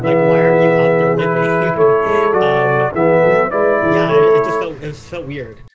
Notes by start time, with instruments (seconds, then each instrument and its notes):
0.00 tuba E3, trombone B3, horn G#4, trumpet E5
1.17 trombone E4, trumpet B4
1.75 tuba A3, horn A4, trumpet C#5
2.05 tuba G#3
2.33 tuba F#3, trombone F#4, trumpet D5
2.92 tuba E3, trombone B3, horn G#4, trumpet E5
3.20 tuba F#3, horn A4
3.50 tuba G#3, trombone E4, horn B4, trumpet D5
3.81 tuba E3, horn G#4
4.07 tuba A3, horn A4, trumpet C#5